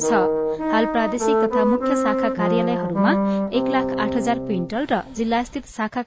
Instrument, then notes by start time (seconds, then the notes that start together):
bassoon
0.00 D#3
0.57 D#4
1.18 A3
1.49 B3
1.79 C4
2.36 F3
2.93 G3
3.51 C3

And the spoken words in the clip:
छ। हाल प्रादेशिक तथा मुख्य शाखा कार्यालयहरूमा एक लाख आठ हजार क्विन्टल र जिल्लास्थित शाखा